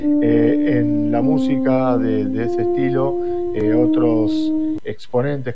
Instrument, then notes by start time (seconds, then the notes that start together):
tuba
0.00 D4
1.18 C4
2.39 F4
3.55 D#4